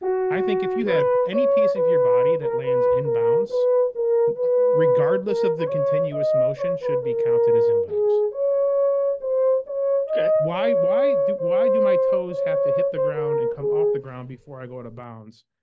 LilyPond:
\new Staff \with { instrumentName = "horn" } { \time 4/4 \tempo 4 = 137 fis'2 b'4 cis''4 | b'4. ais'8 b'4 ais'4 | b'4 ais'4 b'2 | ais'8. b'16 cis''4 dis''4 cis''8 b'8 |
ais'2 gis'4 cis''4~ | cis''4 c''4 cis''4 dis''4 | cis''2 c''2 | cis''4. c''8 ais'4 gis'4 | }